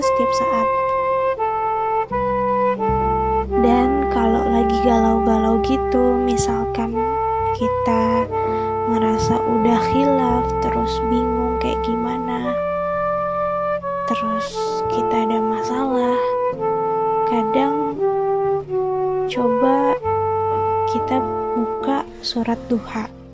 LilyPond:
\new Staff \with { instrumentName = "saxophone" } { \time 4/4 \tempo 4 = 87 c''2 a'4 b'4 | a'4 g'2.~ | g'2 a'4 b'4 | a'1~ |
a'2 d''2 | cis''4 a'2 b'4 | a'2 g'4 fis'4 | b'4 a'2. | }